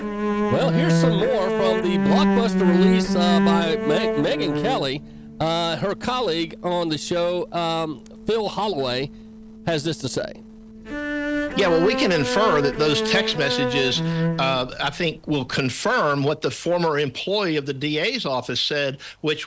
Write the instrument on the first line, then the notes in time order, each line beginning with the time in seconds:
cello
0.00 G#3
0.59 E3
1.25 A3
1.83 G3
2.43 F#3
3.06 G3
3.63 A3
4.26 D3
4.83 A3
10.90 D4
11.52 C4
12.11 B3
12.75 A3
13.33 B3
13.94 E3